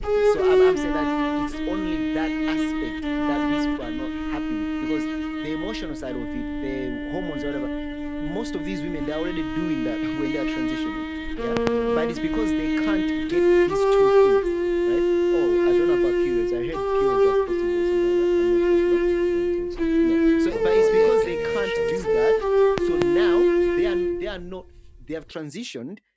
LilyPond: \new Staff \with { instrumentName = "viola" } { \time 4/4 \tempo 4 = 79 gis'8 fis'8 d'4 dis'2 | d'4 dis'2. | d'1 | dis'2. ais4 |
dis'4. f'8 g'4 f'4~ | f'2 g'4 f'4~ | f'2 e'4 a'4 | ais'4 a'8 g'8 f'2 | }